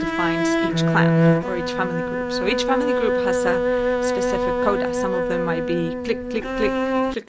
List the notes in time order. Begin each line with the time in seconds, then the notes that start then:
0.00 E4
0.72 E3
1.42 B3
6.43 C4